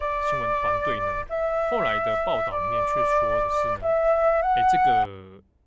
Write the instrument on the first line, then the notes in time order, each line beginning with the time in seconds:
flute
0.00 D5
1.29 E5
2.51 D5
3.81 E5
4.42 F#5